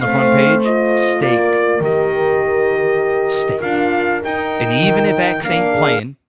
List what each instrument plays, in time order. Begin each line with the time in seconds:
0.00 double bass A3, horn C4 C5, trumpet F5
0.64 horn F4, trumpet D#5
1.20 double bass A#3, horn A#4, trumpet D5
1.80 double bass D#3, horn G4, trumpet D#5
3.61 double bass D4, horn F4, trumpet F5
4.23 horn D#4, double bass D#4, trumpet G5
4.83 double bass D#3
5.42 double bass A#3, horn D4, trumpet F5
5.72 horn G#4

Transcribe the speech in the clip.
the front page? Stake. Stake. And even if X ain't playing,